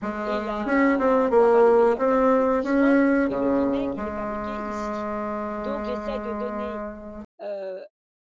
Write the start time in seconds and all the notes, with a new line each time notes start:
0.01 G#3
0.65 C#4
0.98 C4
1.30 A#3
1.98 C4
2.63 C#4
3.29 C#3
3.96 G#3